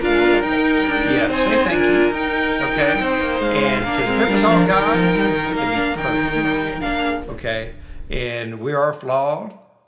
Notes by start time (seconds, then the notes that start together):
0.00 D4 F4 A#4 F5
0.42 D#4 G5
0.87 D4
1.28 C4 C5 G#5
1.70 D4 F4 A#4
2.11 D#4 G5
2.77 D4
3.00 C4 C5
3.20 A#3
3.40 G#3 F5
3.83 A#3 D4 A#4
4.04 G#3 C4
4.28 G3 D4
4.48 F3
4.69 D#3 D#4 G5
4.94 F3
5.15 G3
5.30 D#3
5.52 A#3 F5
5.74 D4
5.95 D#3 D#4 G5
6.80 A#3 D4 F5
7.01 G#4